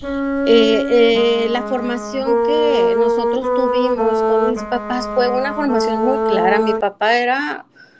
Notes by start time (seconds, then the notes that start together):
0.02 C#4
1.14 G#3
2.24 A#3
3.41 B3
3.96 A3
4.55 G#3
5.67 A3